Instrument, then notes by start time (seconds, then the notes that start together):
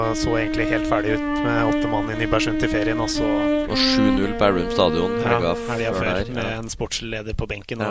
viola
0.00 D#4
1.05 D4
2.12 D#4
3.14 D4
3.70 C4
4.21 A#3